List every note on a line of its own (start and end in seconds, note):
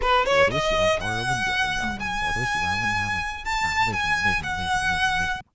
0.01 0.25 B4
0.25 0.50 C#5
0.50 0.99 D#5
1.00 1.98 F#5
1.99 3.44 G#5
3.44 3.93 A5
3.93 4.42 G#5
4.43 5.41 F#5